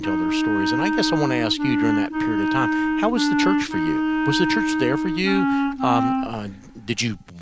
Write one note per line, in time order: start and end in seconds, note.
0.00 1.55 D#4
1.55 2.08 D4
2.09 3.12 D#4
3.12 3.64 D4
3.68 5.22 D#4
5.22 5.74 C#4
5.75 6.28 C4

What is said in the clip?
tell their stories? And I guess I want to ask you during that period of time, how was the church for you? Was the church there for you? Um, uh, did you